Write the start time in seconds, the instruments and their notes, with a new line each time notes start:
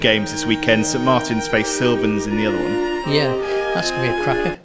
0.00 cello D#3, viola D#4, violin A#4 G5
1.52 cello D#4, viola G4
2.28 cello D4, viola F4, violin A#5
3.02 cello C4, viola G4, violin D#5
3.41 cello A#3, violin G#5
3.80 cello C4, viola F4
4.16 cello D4, violin G#4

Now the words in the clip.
games this weekend. St Martin's face Sylvans in the other one. Yeah, that's going to be a cracker.